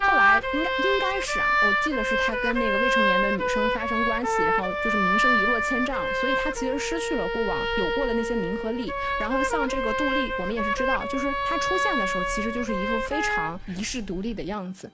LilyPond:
\new Staff \with { instrumentName = "oboe" } { \time 4/4 \tempo 4 = 142 g'4 c''2 d''4~ | d''8 c''4 b'8 c''2 | b'4 cis''4 a'4 d''4~ | d''2 c''4. ais'8~ |
ais'1~ | ais'4 cis''4 c''8 ais'8 c''4~ | c''4 cis''8 c''8 cis''2~ | cis''2 c''4 gis'4 | }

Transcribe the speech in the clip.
后来应该应该是啊，我记得是他跟那个未成年的女生发生关系，然后就是名声一落千丈，所以他其实失去了过往有过的那些名和利。然后像这个杜丽，我们也是知道，就是他出现的时候其实就是一副非常遗世独立的样子。